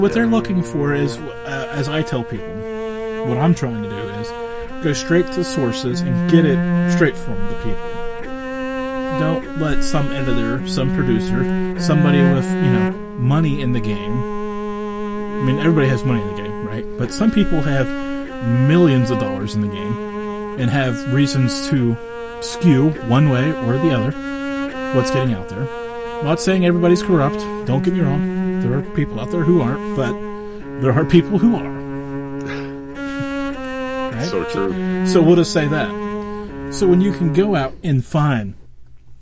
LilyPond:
\new Staff \with { instrumentName = "cello" } { \time 4/4 \tempo 4 = 51 ais,4 ais4 a4 ais4 | c'4 f4 ais4 c'4 | cis'4 fis4 f8 fis8 gis4~ | gis2~ gis8 cis'4 c'8~ |
c'8 gis4 cis'4 ais4 c'8~ | c'8 cis'8 c'8 ais4 gis4 fis8~ | fis8 gis4. cis2 | cis'8 c'8 ais8 fis8 gis4 cis4 | }